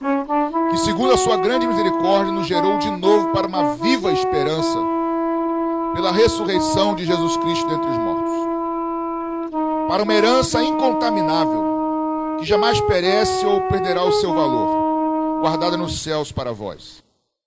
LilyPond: \new Staff \with { instrumentName = "saxophone" } { \time 4/4 \tempo 4 = 120 cis'8 d'8 e'4 fis'4 e'4~ | e'4 d'4 e'4 d'8 e'8 | fis'4 e'2.~ | e'4 dis'4 e'2~ |
e'2. dis'4 | e'4 dis'2.~ | dis'4 gis'4 fis'2 | gis'8 dis'2.~ dis'8 | }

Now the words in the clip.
que, segundo a sua grande misericórdia, nos gerou de novo para uma viva esperança, pela ressurreição de Jesus Cristo dentre os mortos, para uma herança incontaminável, que jamais perece ou perderá o seu valor, guardada nos céus para vós,